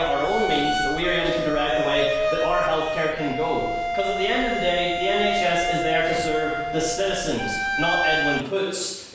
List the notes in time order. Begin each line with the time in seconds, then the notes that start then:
0.00 F#5
1.02 D#5
3.17 F5
7.37 G5